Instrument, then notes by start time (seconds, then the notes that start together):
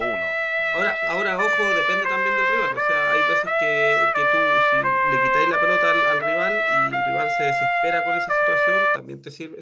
trumpet
0.00 E5
1.38 D5
2.05 C5
2.76 D5
3.45 E5
4.13 D5
4.83 C5
5.51 D5
6.21 E5
6.92 F5
8.29 D5